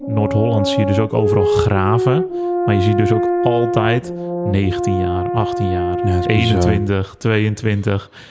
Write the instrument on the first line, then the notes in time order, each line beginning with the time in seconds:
horn
0.00 C#4
1.10 G#4
1.71 F#4
2.29 F4
4.02 F3
4.62 F4